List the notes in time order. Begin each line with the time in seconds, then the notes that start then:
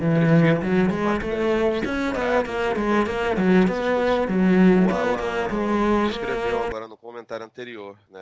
0.00 E3
0.62 F#3
0.90 G#3
1.21 A3
1.84 C#4
2.15 B3
2.45 A#3
2.76 G#3
3.06 A#3
3.36 F#3
3.67 B3
4.27 F#3
4.91 B3
5.18 A#3
5.50 G#3
6.10 A#3